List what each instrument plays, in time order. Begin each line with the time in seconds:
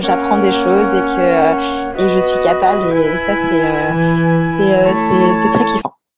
0.00 double bass A#3, clarinet C#4, flute C#5 F#5
1.94 double bass B3, clarinet F#4, flute B4 D#5
2.91 clarinet E4, double bass E4, flute G#5
3.89 double bass E3
4.83 double bass A3, flute C#5 A5